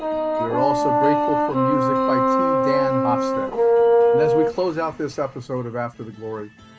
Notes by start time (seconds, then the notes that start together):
0.00 D#4
0.52 D4
1.51 C4
3.53 A#3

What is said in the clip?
We are also grateful for music by T. Dan Hofstad. And as we close out this episode of After the Glory,